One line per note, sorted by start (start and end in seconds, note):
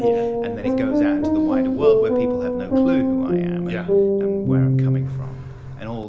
0.00 0.59 A#3
0.64 0.91 C4
0.91 1.20 D4
1.22 1.49 D#4
1.49 1.78 C4
1.81 2.08 A3
2.08 2.67 B3
2.70 3.27 C4
3.27 3.86 F3
3.87 4.45 G3
4.45 5.03 C3